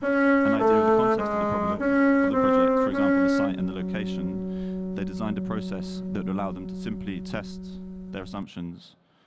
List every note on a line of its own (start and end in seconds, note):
0.02 0.58 C#4
0.58 1.17 A3
1.18 1.76 G#3
1.79 2.32 C#4
2.32 2.90 C4
2.92 3.49 C#4
3.49 8.43 F#3